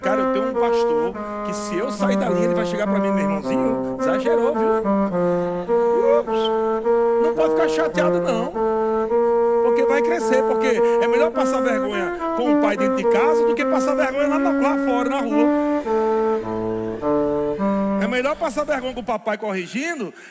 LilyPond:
\new Staff \with { instrumentName = "bassoon" } { \time 4/4 \tempo 4 = 106 c'4 ais4 gis4. g8 | f4 g4 c4 c'8 ais8 | a8 g8 f4 ais4 a4 | ais4 dis4 f4 a4 |
ais2 a4 ais4 | c'4 f'8 e'8 d'8 c'8 ais4 | c'4 cis'2 d'4 | a4 a,4 d4 g4 | }